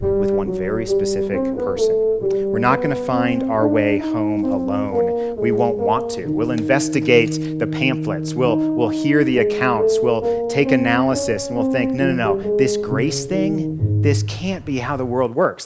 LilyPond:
\new Staff \with { instrumentName = "tuba" } { \time 4/4 \tempo 4 = 135 g4 fis4 g4 c'8 b8 | a4 g4 b4 c'4 | d'4 dis'4 c'4 ais4 | gis4 ais4 dis2~ |
dis2. dis'4~ | dis'4 gis4 a4 ais4 | c'4 cis'4 c'4 f8 g8 | gis4 cis4 dis4 gis,4 | }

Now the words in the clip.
with one very specific person. We're not going to find our way home alone. We won't want to. We'll investigate the pamphlets. We'll, we'll hear the accounts. We'll take analysis and we'll think, no, no, no, this grace thing, this can't be how the world works.